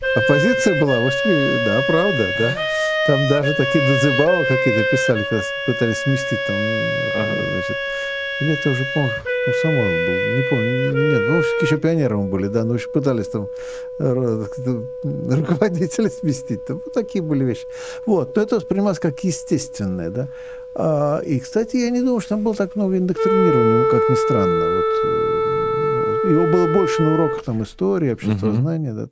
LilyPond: \new Staff \with { instrumentName = "clarinet" } { \time 4/4 \tempo 4 = 70 c''4 cis''2 dis''4 | cis''4 c''4 cis''2~ | cis''2~ cis''8. b'4~ b'16~ | b'8. ais'4 b'2~ b'16~ |
b'1~ | b'1~ | b'2. a'4~ | a'1 | }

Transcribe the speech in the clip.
Оппозиция была, тебе, да, правда, да. Там даже такие дозыбао какие-то писали, когда пытались сместить там, ага. значит. Или это уже, по-моему, комсомол был, не помню. Нет, по еще пионером были, да, но еще пытались там руководителя сместить. Там, вот такие были вещи. Вот, но это воспринималось как естественное, да. А, и, кстати, я не думаю, что там было так много индоктринирования, как ни странно. Вот, э, ну, его было больше на уроках там, истории, обществознания uh-huh.